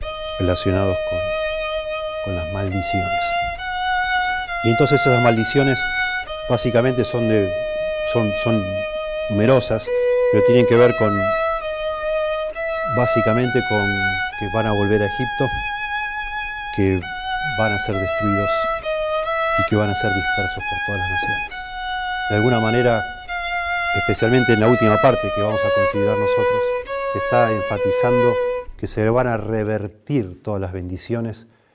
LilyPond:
\new Staff \with { instrumentName = "violin" } { \time 4/4 \tempo 4 = 67 dis''2. f''4 | fis''4 f''4 fis''4 dis''4~ | dis''2. b'4 | e''4 dis''4 e''4 fis''4 |
gis''2. fis''4 | e''4 dis''8 e''8 fis''4 gis''4 | fis''2 f''4 fis''8 e''8 | dis''8 cis''8 b'4 cis''4 b'4 | }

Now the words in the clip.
relacionados con, con las maldiciones. Y entonces esas maldiciones básicamente son, de, son, son numerosas, pero tienen que ver con, básicamente con que van a volver a Egipto, que van a ser destruidos y que van a ser dispersos por todas las naciones. De alguna manera, especialmente en la última parte que vamos a considerar nosotros, se está enfatizando que se van a revertir todas las bendiciones